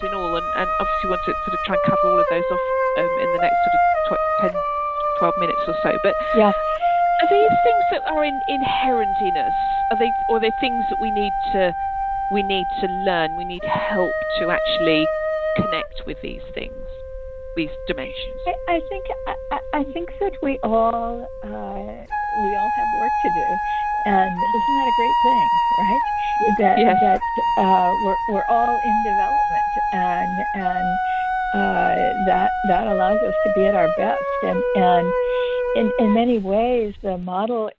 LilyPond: \new Staff \with { instrumentName = "flute" } { \time 4/4 \tempo 4 = 53 dis''4. d''8 c''4 f''8 dis''8 | d''4 dis''4 f''4 g''4~ | g''1 | dis''2 c''2~ |
c''2.~ c''8 gis''8~ | gis''4. ais''4. gis''8 fis''8 | ais''4 gis''2 fis''4~ | fis''4 dis''4 cis''8 b'4. | }